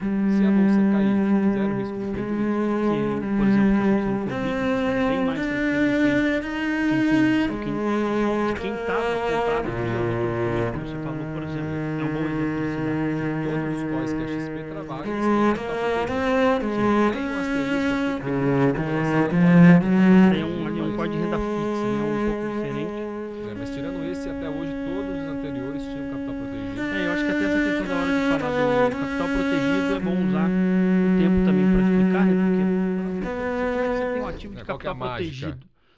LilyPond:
\new Staff \with { instrumentName = "cello" } { \time 4/4 \tempo 4 = 56 g2 gis4 g4 | c'4 d'4 dis'4 gis4 | ais4 ais,4 dis2~ | dis2 gis8 ais8 c'8 gis8 |
cis'4 cis8 dis8 f8 fis8 gis4~ | gis2 cis'2~ | cis'4 d'4 cis'8 b8 cis'4 | fis2. b4 | }